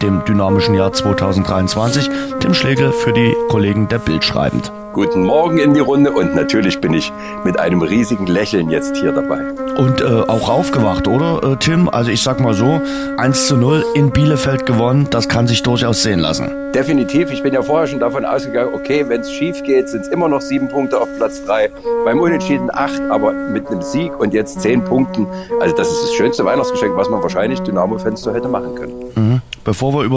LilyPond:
\new Staff \with { instrumentName = "bassoon" } { \time 4/4 \tempo 4 = 66 gis8 ais8 c'8 gis8 cis'8 c'8 ais4 | gis4. ais8 c'8 cis'4 gis8~ | gis4. cis'4 c'4 cis'8~ | cis'8 gis4 cis'4 c'8 ais8 c'8~ |
c'8 cis'2.~ cis'8~ | cis'1 | ais8 fis8 cis'4 cis4 fis4 | ais4 b4 fis4 b,4 | }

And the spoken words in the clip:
dem dynamischen Jahr 2023. Tim Schlegel für die Kollegen der Bild schreibend. Guten Morgen in die Runde und natürlich bin ich mit einem riesigen Lächeln jetzt hier dabei. Und äh, auch aufgewacht, oder äh, Tim? Also ich sag mal so, 1 zu 0 in Bielefeld gewonnen, das kann sich durchaus sehen lassen. Definitiv, ich bin ja vorher schon davon ausgegangen, okay, wenn es schief geht, sind es immer noch sieben Punkte auf Platz drei. Beim Unentschieden acht, aber mit einem Sieg und jetzt zehn Punkten. Also das ist das schönste Weihnachtsgeschenk, was man wahrscheinlich Dynamo-Fans so hätte machen können. Mhm. Bevor wir über